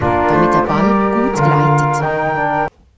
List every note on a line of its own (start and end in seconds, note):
0.00 0.31 A#3
0.00 0.66 D4
0.00 0.67 F4
0.00 0.34 A#4
0.31 0.64 A3
0.31 0.65 C5
0.65 1.35 G3
0.65 1.35 G4
0.65 2.68 A#4
0.65 1.33 D5
1.36 2.02 D3
1.36 2.02 F4
1.36 2.01 F5
2.01 2.68 D#3
2.01 2.36 D#4
2.01 2.68 G5
2.36 2.68 D4